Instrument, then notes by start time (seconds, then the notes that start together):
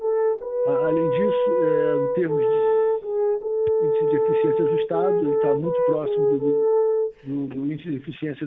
horn
0.00 A4
0.41 B4
2.26 A4
3.02 G#4
3.41 A4
4.90 G#4
5.24 A4
5.62 B4
6.01 G#4
6.39 A4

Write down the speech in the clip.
além disso, é, em termos de índice de eficiência ajustado, ele está muito próximo do, do, do, índice de eficiência